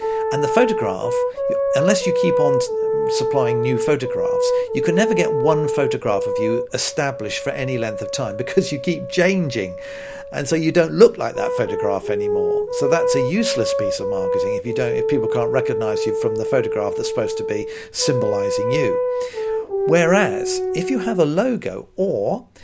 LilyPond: \new Staff \with { instrumentName = "horn" } { \time 4/4 \tempo 4 = 90 a'4. b'8 cis''4 b'4 | a'2 b'4 a'4~ | a'4 b'4 cis''2~ | cis''1~ |
cis''4 b'8 a'8 gis'4 b'4 | cis''4 b'4 a'2~ | a'2. b'4~ | b'4 a'8 g'8 fis'2 | }